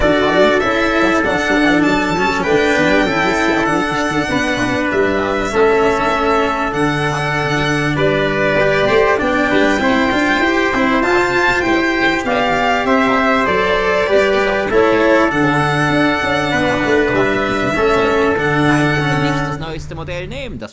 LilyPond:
<<
  \new Staff \with { instrumentName = "violin" } { \time 4/4 \tempo 4 = 98 d''4 e''4 fis''4 a''4 | g''2 fis''2 | e''2. fis''4~ | fis''4 d''2 g''4~ |
g''2 a''4 g''4 | f''4 e''4 d''2 | cis''4 fis''2. | e''2 fis''2 | }
  \new Staff \with { instrumentName = "trumpet" } { \time 4/4 a'1 | b'4 a'2 b'4~ | b'4 a'2.~ | a'4 b'4. c''8 d''8 b'8 |
c''1 | d''4 c''2 b'4 | a'2. b'4~ | b'4 a'2. | }
  \new Staff \with { instrumentName = "cello" } { \time 4/4 fis'4 e'4 d'4. cis'8 | d'4 e'4 d'2~ | d'4 cis'2 d'4~ | d'2 g'4 d'4 |
e'8 f'8 g'8 e'8 f'4 g'4~ | g'2 a'4 g'4 | e'4 d'2.~ | d'4 cis'4 d'4 cis'4 | }
  \new Staff \with { instrumentName = "tuba" } { \time 4/4 d'4 cis'4 d'4 fis4 | a8 b8 cis'4 d'4 b4 | g4 a2 d4~ | d4 g4. a8 b8 g8 |
c'8 d'8 e'8 c'8 f'4 e'4 | b4 c'4 fis4 g4 | a4 d4 d'8 cis'8 b8 a8 | g4 a4 d2 | }
>>